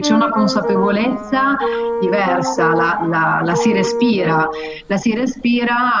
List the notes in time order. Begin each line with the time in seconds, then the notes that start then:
0.00 D4
0.32 C4
0.61 A#3
0.93 G#3
1.59 A#3
2.23 C4
2.55 A#3
2.87 G#3
3.50 A#3
4.13 D#3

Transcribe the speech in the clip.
c'è una consapevolezza diversa, la, la, la, si respira, la si respira